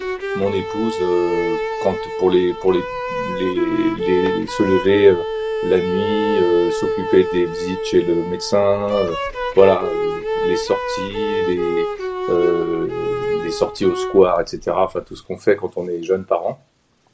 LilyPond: \new Staff \with { instrumentName = "violin" } { \time 4/4 \tempo 4 = 135 fis'8 g'8 a'2.~ | a'2 b'2 | e'4 a'4 b'4 a'4~ | a'1~ |
a'1 | d''8 cis''8 b'8 a'8 gis'4 a'4 | b'4 a'4 gis'4 fis'4~ | fis'4 gis'2 fis'4 | }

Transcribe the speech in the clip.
mon épouse quand pour les pour les, les se lever la nuit, s'occuper des visites chez le médecin, voilà les sorties, les les sorties au square, etc. Enfin tout ce qu'on fait quand on est jeune parent.